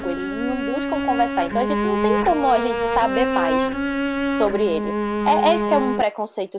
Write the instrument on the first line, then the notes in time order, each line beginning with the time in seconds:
cello
0.00 C#4
1.51 G#3
2.27 A#3
3.00 C4
3.72 C#4
4.50 G#3